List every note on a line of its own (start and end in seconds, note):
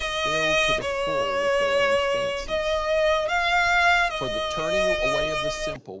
0.00 0.80 D#5
0.81 2.45 C#5
2.47 3.28 D#5
3.28 4.09 F5
4.09 5.74 D#5